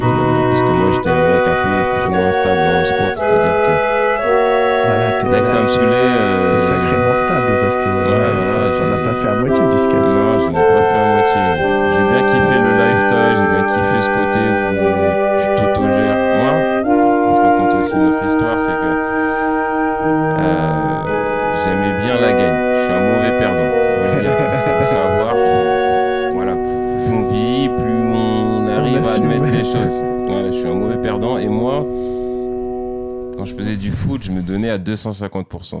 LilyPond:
<<
  \new Staff \with { instrumentName = "flute" } { \time 4/4 \tempo 4 = 57 b'4 dis''4 fis''4 e''4~ | e''4 dis''2.~ | dis''4 e''4 fis''4 g''4~ | g''2 d''4 dis''4 |
f''4 g''2. | gis''4 dis''2 e''4 | fis''4 dis''2.~ | dis''1 | }
  \new Staff \with { instrumentName = "clarinet" } { \time 4/4 fis'4 b'4 cis''4 b'4 | cis''4 b'2.~ | b'4 g'4 c''2 | b'8 a'8 b'2 c''4 |
ais'1 | b'1 | cis''4 b'2.~ | b'1 | }
  \new Staff \with { instrumentName = "saxophone" } { \time 4/4 dis'4 fis'2 gis'4 | fis'1~ | fis'4 e'4 a'4 d'4~ | d'2 g'2 |
f'4 dis'2.~ | dis'4 fis'2 gis'4 | fis'1~ | fis'1 | }
  \new Staff \with { instrumentName = "tuba" } { \time 4/4 b,4 b4 ais4 gis4 | ais4 b2.~ | b4 c'4 a4 g4~ | g2. c'4 |
d'4 dis'2 dis4 | gis4 b4. ais8 gis4 | ais4 b2.~ | b1 | }
>>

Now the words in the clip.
finalement. Parce que moi, j'étais un mec un peu plus ou moins stable dans le sport. C'est-à-dire que. Bah là, dès que ça me saoulait. Euh... T'es sacrément stable parce que ouais, t'en as pas fait à moitié du skate. Non, j'en ai pas fait à moitié. J'ai bien kiffé le lifestyle, j'ai bien kiffé ce côté où tu t'autogères. Moi, pour te raconter aussi une autre histoire, c'est que euh, j'aimais bien la gagne. Je suis un mauvais perdant, faut le dire. faut le savoir. Voilà, plus on vit, plus on arrive à admettre les choses. Voilà, je suis un mauvais perdant. Et moi, quand je faisais du foot, je me donnais à 250%.